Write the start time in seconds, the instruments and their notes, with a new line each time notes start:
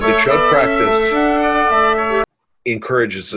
0.00 bassoon A3, clarinet A4, oboe C#5, flute E5
0.28 bassoon B3, oboe D5
0.56 bassoon C#4, oboe E5
0.84 bassoon A3
1.10 bassoon D4, flute F#5
1.41 oboe D5
1.69 bassoon A3, flute E5
1.96 oboe C#5
2.10 clarinet G4